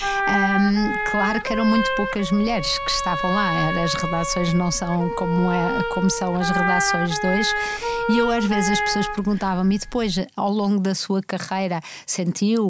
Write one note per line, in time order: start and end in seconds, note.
0.00 0.71 G4
0.75 1.44 G#4
1.44 2.15 C5
2.18 4.98 C#5
4.98 6.39 A#4
6.39 7.08 G4
7.08 7.79 G#4
7.81 8.49 A#4
8.49 9.19 G#4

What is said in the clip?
Um, claro que eram muito poucas mulheres que estavam lá, as redações não são como, é, como são as redações hoje e eu às vezes as pessoas perguntavam-me e depois ao longo da sua carreira sentiu